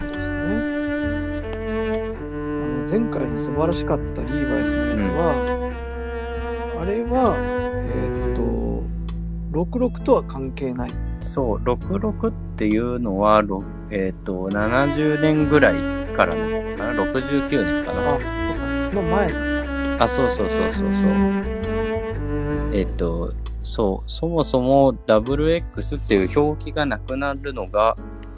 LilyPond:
\new Staff \with { instrumentName = "cello" } { \time 4/4 \tempo 4 = 84 d'2 a4 d4~ | d2 d'4 b4 | ais2 b4 b,4 | e1~ |
e1~ | e8 e'8 d'8 cis'4 a4 d'8 | cis'8 d'8 b8 e'8 cis'8 a8 d'8 cis'8 | b8 a8 g4 a4 d4 | }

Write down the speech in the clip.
ほどですね。あの前回の素晴らしかったリーバイスのやつは、あれはえーっと 66とは関係ない。そう、66っていうのは、ろえっ、と、70年ぐらいからのものかな？69年かな？あ、そっか、その前なんだ。あ、そうそうそうそうそう。えっ、と、そう、そもそも WX っていう表記がなくなるのが、